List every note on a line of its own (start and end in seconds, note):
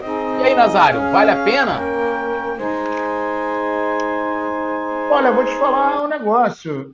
0.00 0.87 C4
0.00 0.88 D#4
0.00 1.72 G#4
0.00 0.86 D#5
0.87 1.73 C#4
0.87 2.57 C#4
0.87 1.75 F5
1.72 2.58 A#3
1.72 2.57 A#4
1.72 2.58 G5
2.57 6.00 G#3
2.57 6.00 D#4
2.57 6.00 C5
2.57 6.00 G#5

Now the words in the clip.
E aí, Nazário, vale a pena? Olha, vou te falar um negócio.